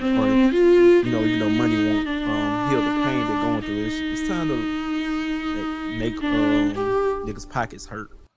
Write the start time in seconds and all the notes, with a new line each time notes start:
0.00 C4
0.51 F4
1.04 D#4
2.05 D4
3.62 D#4
6.21 D4
6.75 G4